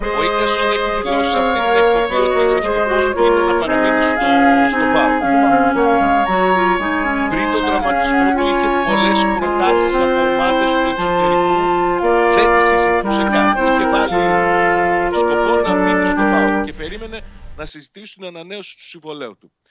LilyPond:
<<
  \new Staff \with { instrumentName = "flute" } { \time 4/4 \tempo 4 = 115 dis''2 f''2 | dis''2 cis''4 dis''4 | f''4 gis''4 f''4 fis''16 f''8. | ais''4 gis''4. fis''8 f''8 fis''8 |
gis''4 ais''4 gis''4 g''4~ | g''4 a''2 f''4~ | f''4 g''2 f''4~ | f''4 d''2 ais'4 | }
  \new Staff \with { instrumentName = "oboe" } { \time 4/4 c''2 cis''2~ | cis''4 c''4 ais'4 gis'4~ | gis'2. cis''4~ | cis''2 c''4 gis'4 |
cis''2 c''2~ | c''2. d''4~ | d''4 ais'8 d''8 c''8 ais'8 a'4~ | a'4 ais'4 a'4 g'4 | }
  \new Staff \with { instrumentName = "clarinet" } { \time 4/4 gis'2. ais'4 | fis'4 gis'8 fis'8 f'4 dis'4 | cis'4 dis'4 cis'2 | fis'8 f'8 dis'8 cis'8 dis'4 cis'4 |
f'4 e'4 f'2 | e'4 f'2.~ | f'4 e'8 d'8 e'4 f'4~ | f'2 d'2 | }
  \new Staff \with { instrumentName = "bassoon" } { \time 4/4 gis2 cis'8 c'8 ais4 | b8 ais8 gis4 ais4 c'4 | cis'4 c'4 cis'8 c'8 ais8 gis8 | fis4 gis2 cis'4~ |
cis'4 g4 gis8 ais8 c'4~ | c'4 f2 ais4~ | ais4 g4 c'4 f4~ | f4 ais4 fis4 g4 | }
>>